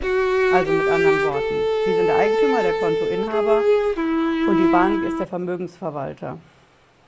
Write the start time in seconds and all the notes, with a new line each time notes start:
0.02 F#4
0.65 G4
1.32 A4
3.31 G#4
3.96 E4